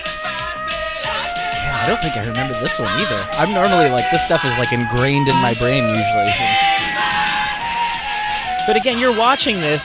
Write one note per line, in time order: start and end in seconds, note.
0.01 1.21 D#5
1.21 2.24 F5
2.26 3.49 D#5
3.51 3.86 F5
3.86 4.27 F#5
4.29 5.11 G#5
5.12 5.53 A#5
5.56 5.94 D#5
5.94 6.35 F5
6.38 6.79 G5
6.79 7.58 G#5
7.58 7.99 A#5
8.01 8.42 G#5
8.43 8.82 F#5